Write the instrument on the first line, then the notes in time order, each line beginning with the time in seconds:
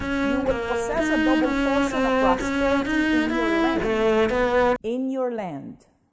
cello
0.00 C#4
0.49 A#3
0.98 D#4
1.44 C#4
1.90 C4
2.40 C#4
2.85 D#4
3.30 E4
3.82 A3
4.29 B3